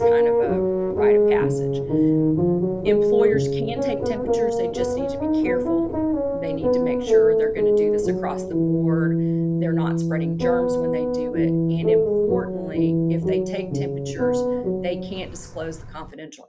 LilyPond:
\new Staff \with { instrumentName = "tuba" } { \time 4/4 \tempo 4 = 127 ais4 fis4 gis4 cis4 | dis4 f8 fis8 gis4 cis4 | cis'8 b8 ais4 b8 cis'8 dis'8 b8 | e'8 dis'8 cis'4 b4 a4 |
gis4 fis4 e2~ | e2 b2 | e4 a8 gis8 fis4 e4 | fis4 cis4 b4 fis4 | }